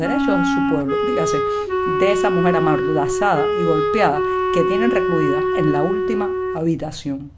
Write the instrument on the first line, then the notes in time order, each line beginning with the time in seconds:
clarinet
0.00 C#4
0.85 G#4
1.66 F#4
3.31 G#4
4.11 F#4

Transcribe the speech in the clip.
derechos de su pueblo, dígase, de esa mujer amordazada y golpeada que tienen recluida en la última habitación